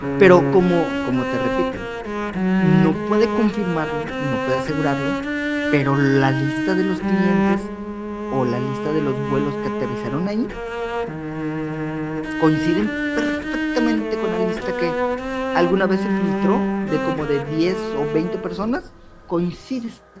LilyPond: \new Staff \with { instrumentName = "cello" } { \time 4/4 \tempo 4 = 103 cis4 cis'4 c'4 ais8 gis8 | fis4 gis4 ais4 c'4 | cis'4 d'4 dis'2 | g4 gis2.~ |
gis2 ais4 dis4~ | dis4 dis'4 d'4 dis'4 | a4 b4 c'4 g4~ | g4 c'8 ais8 a2 | }